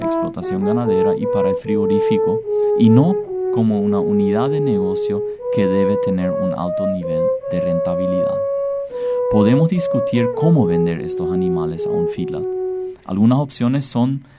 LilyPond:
\new Staff \with { instrumentName = "horn" } { \time 4/4 \tempo 4 = 148 e'4 fis'8 gis'8 a'4 b'4 | a'2 gis'4 a'8 gis'8 | fis'4 gis'2.~ | gis'4~ gis'16 b'2 cis''8.~ |
cis''16 dis''4 c''4 cis''4.~ cis''16~ | cis''2 b'2 | cis''4 b'8 a'8 gis'4 fis'4~ | fis'4 gis'4 fis'2 | }